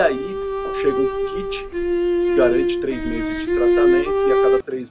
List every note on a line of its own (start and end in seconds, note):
0.00 1.71 G4
1.72 2.87 F4
2.91 3.47 D#4
3.47 4.04 F4
4.04 4.60 G4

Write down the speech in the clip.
aí chega um kit que garante três meses de tratamento e a cada três